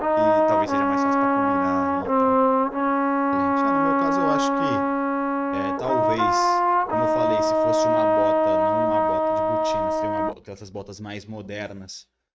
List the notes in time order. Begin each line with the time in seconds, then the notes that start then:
0.00 D#4
0.67 C#4
2.06 C4
2.71 C#4
5.87 D#4
6.17 F4
6.90 D#4